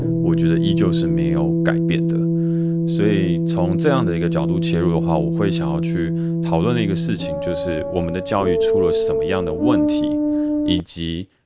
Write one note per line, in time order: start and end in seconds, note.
0.00 7.19 E3
7.19 8.39 C#4
8.42 9.58 A3
9.58 10.78 D4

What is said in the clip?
我觉得依旧是没有改变的。所以从这样的一个角度切入的话，我会想要去讨论的一个事情，就是我们的教育出了什么样的问题，以及